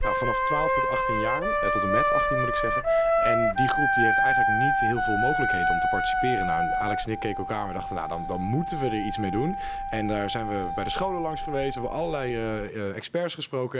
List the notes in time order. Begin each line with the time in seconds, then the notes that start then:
0.02 C5
1.41 D5
2.83 E5
3.55 G5
4.94 F#5
7.04 G5